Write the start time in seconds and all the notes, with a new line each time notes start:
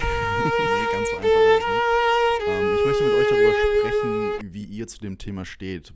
0.00 A#4
1.22 A4
1.60 A#4
2.39 G#4